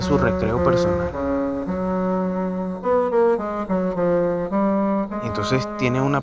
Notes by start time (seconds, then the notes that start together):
0.00 F#3
0.54 F3
1.11 C#3
1.66 F#3
2.82 B3
3.10 A#3
3.37 G#3
3.68 F#3
3.94 F3
4.50 G3
5.10 G#3